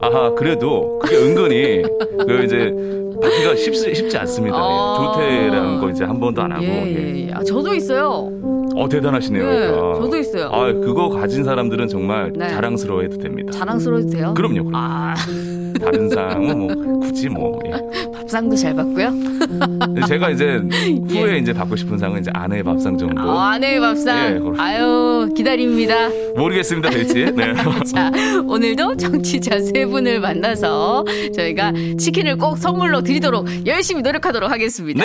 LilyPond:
\new Staff \with { instrumentName = "tuba" } { \time 4/4 \tempo 4 = 57 ais4 a4 g4 a4 | b4 c'4 f4 g4 | c'4 a4 g2~ | g4 e4. f8 a8 d'8 |
c'8 ais4 c'4 f4.~ | f4. c'4 d'4 dis'8~ | dis'8 a4 b4 c'4 f8 | g4 gis4 e4 f4 | }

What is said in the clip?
아하, 그래도 그게 은근히 그 이제 받기가 쉽지, 쉽지 않습니다. 아. 예. 조퇴라는 거 이제 한 번도 안 하고. 예, 예. 예, 예. 아, 저도 있어요. 어 대단하시네요. 네, 그러니까. 저도 있어요. 아 그거 가진 사람들은 정말 네. 자랑스러워해도 됩니다. 자랑스러워도 돼요? 그럼요. 그럼 아, 다른 상은 뭐 굳이 뭐. 예. 밥상도 잘 받고요. 제가 이제 후에 예. 이제 받고 싶은 상은 이제 아내의 밥상 정도. 아, 아내의 밥상. 예. 아유, 기다립니다. 모르겠습니다 될지. 네. 자, 오늘도 청취자 세 분을 만나서 저희가 치킨을 꼭 선물로 드리도록 열심히 노력하도록 하겠습니다.